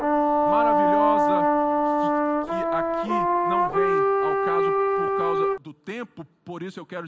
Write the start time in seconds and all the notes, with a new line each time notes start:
0.00 D4
2.46 E4
3.08 F4
3.72 G4